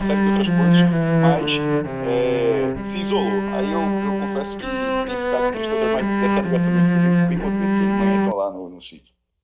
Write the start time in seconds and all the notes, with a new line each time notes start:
0.00 G3
0.46 F3
0.91 E3
1.39 D3
1.84 C3
2.75 G3
4.62 C4
5.07 B3
5.53 A3
6.00 G3
6.43 F3
7.42 G3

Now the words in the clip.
série de outras coisas, mas é, se isolou. Aí eu, eu confesso que tinha ficado triste, doutor, mas dessa ligação eu fiquei bem, bem contente, que ele manhã estão lá no, no sítio.